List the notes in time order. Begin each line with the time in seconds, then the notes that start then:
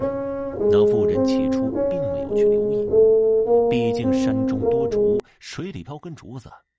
0.00 C#4
0.58 G#3
1.14 C4
1.74 C#4
2.29 G#3
2.90 A3
3.46 A#3
4.03 C4
4.62 A#3
4.90 G#3